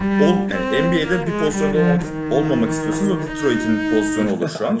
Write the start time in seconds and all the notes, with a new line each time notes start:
0.00 G3
0.52 C4
1.03 A#3
1.26 G#3
1.52 G3
1.74 F3
2.02 D#3
3.26 D#4